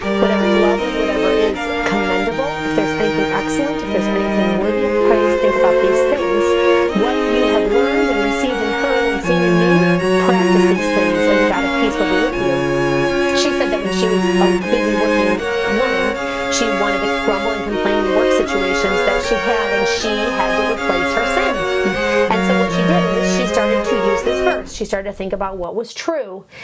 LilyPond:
<<
  \new Staff \with { instrumentName = "violin" } { \time 4/4 \tempo 4 = 78 d''4 dis''4 f''4 g''4~ | g''4 dis''4 c''2 | cis''4 dis''4 f''4 fis''4 | gis''4 ais''4 gis''8 fis''8 f''8 fis''8 |
gis''2 ais''4 gis''4 | fis''4 f''2 dis''4 | f''4 g''4 gis''4 f''4 | fis''4 f''8 dis''4. cis''8 dis''8 | }
  \new Staff \with { instrumentName = "violin" } { \time 4/4 ais'4. a'8 ais'2~ | ais'2 gis'4 c''4 | ais'4 gis'2 ais'4 | cis''2 c''4 cis''4~ |
cis''2. c''4 | cis''2. ais'8 c''8 | cis''2 dis''4 cis''4~ | cis''8 c''8 cis''4. c''8 ais'8 dis''8 | }
  \new Staff \with { instrumentName = "viola" } { \time 4/4 g'8 f'8 dis'4 d'4 dis'4~ | dis'2~ dis'8 f'8 fis'4 | f'4 dis'4 cis'2 | f'4 fis'8 f'8 dis'4 cis'8 dis'8 |
f'2 fis'8 f'8 dis'4 | ais'4 gis'2 fis'4 | gis'4 ais'4 gis'2 | fis'8 gis'8 ais'4. gis'4 fis'8 | }
  \new Staff \with { instrumentName = "cello" } { \time 4/4 g4 c'4 ais4 dis4~ | dis4 g4 gis4 a4 | ais4 c'4 cis'4 ais4 | f4 fis4 gis4 ais4 |
cis4 cis'4 fis4 gis4 | ais8 c'8 cis'2 dis'4 | cis'8 b8 ais4 c'4 cis'8 c'8 | ais8 gis8 fis8 f8 fis8 gis8 ais8 c'8 | }
>>